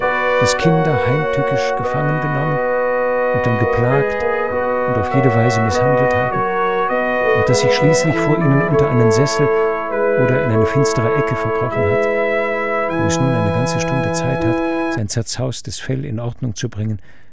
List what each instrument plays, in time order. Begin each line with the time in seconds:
0.00 tuba B3, trombone F#4, horn B4, trumpet D5
0.58 tuba A#3, horn C#5, trumpet F#5
0.89 horn B4
1.19 horn C#5
1.80 tuba B3, horn B4, trumpet D#5
3.60 tuba A#3
3.90 tuba G#3, trombone G#4
4.19 tuba A#3
4.50 tuba B3, trombone F#4
5.10 tuba A#3, horn C#5, trumpet E5
5.68 tuba B3, horn B4, trumpet D#5
6.30 tuba F#3, horn A#4, trumpet C#5
6.88 tuba B3, horn B4, trumpet D#5
7.23 tuba A3
7.48 tuba G#3, trombone B3, trumpet E5
7.80 tuba F#3
8.09 tuba E3, trombone E4, horn A4
8.40 horn G#4, trumpet D5
8.70 tuba A3, horn A4, trumpet C#5
9.89 tuba G#3, horn B4, trumpet B4
10.50 tuba A3, horn A4, trumpet C#5
11.71 tuba G#3, horn B4, trumpet E5
12.88 tuba E3, trumpet G#5
14.39 tuba E4